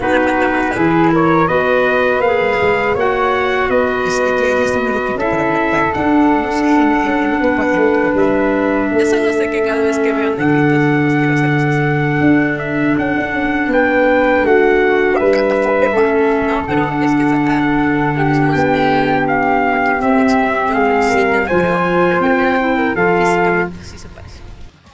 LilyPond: <<
  \new Staff \with { instrumentName = "trumpet" } { \time 4/4 \tempo 4 = 81 b'4. cis''8 dis''4 f''4 | fis''4 dis''2 e''4 | fis''2. e''4~ | e''2 fis''2~ |
fis''4 e''8 fis''4 g''4 fis''8~ | fis''8 e''2 fis''4.~ | fis''4 g''4 f''4 e''4 | f''4 gis''4 g''4 f''4 | }
  \new Staff \with { instrumentName = "flute" } { \time 4/4 fis'4 gis'8 ais'8 b'2 | cis''4 b'2 a'4~ | a'2 b'2 | a'1~ |
a'2~ a'8 b'4 fis'8~ | fis'8 b'4 a'2~ a'8~ | a'8 g'2.~ g'8 | gis'8 ais'8 c''4.~ c''16 ais'16 a'4 | }
  \new Staff \with { instrumentName = "clarinet" } { \time 4/4 dis'4 e'4 fis'4 gis'4 | fis'2. e'4 | d'1~ | d'4 cis'4 d'2~ |
d'1~ | d'4. cis'4 d'4.~ | d'2. c'4~ | c'4 f'4. e'8 f'4 | }
  \new Staff \with { instrumentName = "tuba" } { \time 4/4 b4 e4 b4 ais8 gis8 | ais4 b2 cis'4 | d'4. cis'8 b8 a8 g4 | a2 d2~ |
d8 d'4 cis'16 d'16 cis'8 b4 a8~ | a8 g4 a4 d4.~ | d4 b2 c'4 | gis8 g8 f4 c'4 f4 | }
>>